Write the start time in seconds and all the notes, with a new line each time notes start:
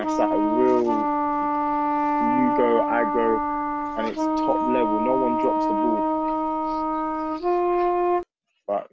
0.00 D#4
0.82 D4
4.12 D#4
7.39 F4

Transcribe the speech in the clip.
that's that real. You go, I go, and it's top level. No one drops the ball. But